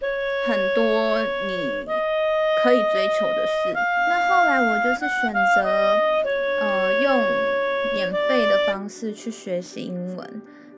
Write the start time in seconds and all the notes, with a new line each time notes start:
0.01 C#5
1.86 D#5
3.73 F5
5.00 F#5
5.33 F5
5.63 D#5
6.24 C#5
8.12 D5